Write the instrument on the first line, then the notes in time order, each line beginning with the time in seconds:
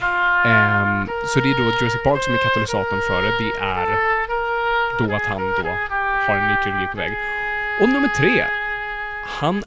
oboe
0.00 F4
1.07 A#4
2.14 C5
2.67 A#4
3.75 A4
4.28 A#4
5.08 G#4
5.37 A#4
5.63 G#4
5.89 G4
6.95 G#4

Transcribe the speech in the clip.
Um, så det är då Jurassic Park som är katalysatorn för det. Det är då att han då har en ny trilogi på väg. Och nummer tre, han